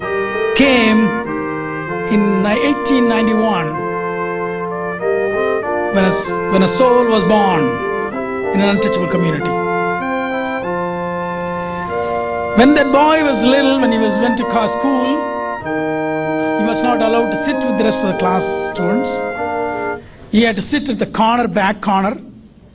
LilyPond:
<<
  \new Staff \with { instrumentName = "trumpet" } { \time 4/4 \tempo 4 = 96 dis''4 d''4 c''2 | d''2 c''4. d''8 | dis''4 d''4 c''4 d''4~ | d''4 e''2 f''4 |
g''4 a''2 f''4~ | f''4 g''4 a''4 ais''4~ | ais''4 g''2. | gis''4 g''4 f''2 | }
  \new Staff \with { instrumentName = "horn" } { \time 4/4 ais'2. a'4 | ais'2 a'2 | g'4 f'8 g'8 a'4 ais'4~ | ais'8 a'8 g'4 c''8 ais'8 a'4 |
c''2. d''4~ | d''4 ais'4 c''4 d''4~ | d''4 ais'2. | c''4 g'4 c''4 ais'8 gis'8 | }
  \new Staff \with { instrumentName = "trombone" } { \time 4/4 g'4 f'4 g'4 f'4~ | f'1 | ais8 c'8 d'8 dis'8 f'2~ | f'4 e'8 d'8 c'4 f'4~ |
f'8 e'8 f'2.~ | f'4 dis'2 f'4~ | f'4 dis'2.~ | dis'2. d'4 | }
  \new Staff \with { instrumentName = "tuba" } { \time 4/4 g8 a8 ais4 dis4 f4 | ais2 f2 | g8 a8 ais4 f4 ais8 a8 | ais8 g8 c'8 ais8 a8 g8 f4 |
c'4 f2 ais4~ | ais4 dis'8 d'8 c'4 ais4~ | ais4 dis4 dis'4 d'4 | c'4 ais4 gis4 ais4 | }
>>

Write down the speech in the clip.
came in 1891 when a, when a soul was born in an untouchable community. When that boy was little, when he was went to school, he was not allowed to sit with the rest of the class students. He had to sit at the corner, back corner.